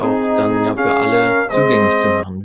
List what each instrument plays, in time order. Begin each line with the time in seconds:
0.00 tuba C4, horn D#4, trombone D#4, trumpet G#4
0.73 trombone C#4, tuba C#4, horn G#4, trumpet F5
1.11 horn A#4
1.49 tuba G#3, trombone C4, horn C5, trumpet D#5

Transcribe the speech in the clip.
auch dann ja für alle zugänglich zu machen.